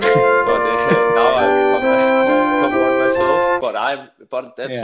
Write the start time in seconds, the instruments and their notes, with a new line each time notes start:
0.00 tuba A3, trombone F4, horn C5, trumpet F5
0.44 tuba A#3, horn A#4, trumpet D5
1.35 tuba B3, trombone D4, horn G4, trumpet G5
1.80 tuba C4, trombone E4, horn C5
2.25 tuba D4, trombone F4
2.48 horn B4
2.70 tuba E4, trombone G4, horn C5
3.14 tuba F4, trombone F4, trumpet A5